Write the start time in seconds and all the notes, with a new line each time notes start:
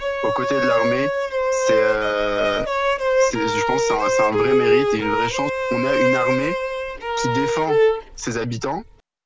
0.00 C#5
1.31 C5
2.01 D#5
2.65 C#5
2.98 C5
3.33 A#4
3.98 C5
4.32 G#4
5.00 A#4
5.31 C5
7.01 A#4
7.66 A4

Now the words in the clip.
aux côtés de l'armée, c'est, euh, je pense, c'est un, un vrai mérite et une vraie chance. On a une armée qui défend ses habitants,